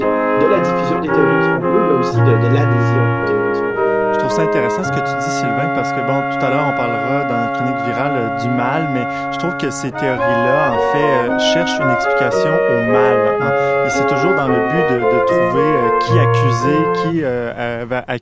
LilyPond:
<<
  \new Staff \with { instrumentName = "trumpet" } { \time 4/4 \tempo 4 = 112 gis'2 ais'4 gis'4 | ais'1 | c''4 f''2.~ | f''1~ |
f''2~ f''8 fis''8 gis''4 | ais''4 fis''4 f''4 dis''4~ | dis''4 f''2 dis''4 | f''8 dis''8 cis''8 c''8 cis''4 c''4 | }
  \new Staff \with { instrumentName = "horn" } { \time 4/4 dis'4 f'4 g'4 f'4~ | f'2. ais'4 | gis'1~ | gis'1~ |
gis'2. cis''4~ | cis''4 dis''4. cis''4. | c''4 cis''4 gis'8 g'8 a'8 ais'8 | c''4 ais'8 a'8 ais'4 a'4 | }
  \new Staff \with { instrumentName = "trombone" } { \time 4/4 c'2 cis'4 c'4 | cis'2. dis'4~ | dis'4 cis'2.~ | cis'1~ |
cis'2~ cis'8 dis'8 f'4 | fis'8 f'8 dis'4 f'8 gis'8 ais'4 | gis'2 cis'4 fis'4 | f'1 | }
  \new Staff \with { instrumentName = "tuba" } { \time 4/4 gis4 f4 e4 f4 | ais,2 gis4 g4 | gis4 cis2.~ | cis1~ |
cis2. cis'4 | ais4 c'4 cis'4 fis4 | gis4 cis4 cis'4 c'8 ais8 | a8 f8 ais4 ais,4 f4 | }
>>